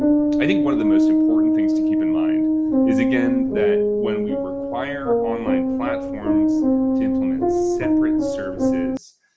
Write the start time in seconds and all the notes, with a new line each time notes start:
0.00 D4
0.78 D#4
2.71 C4
3.51 G#3
4.28 C#4
5.05 A#3
5.46 C4
5.83 C#4
6.25 D#4
6.62 C4
7.41 F4
7.81 D#4
8.18 C#4
8.59 C4